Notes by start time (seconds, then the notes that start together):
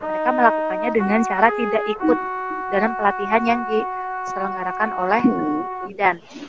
0.01 D#4
0.98 F#4
1.47 G#4
1.99 F#4